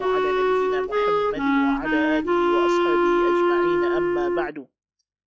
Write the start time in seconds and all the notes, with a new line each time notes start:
0.00 F#4
0.88 G#4
1.35 C#4
1.81 D#4
2.24 F4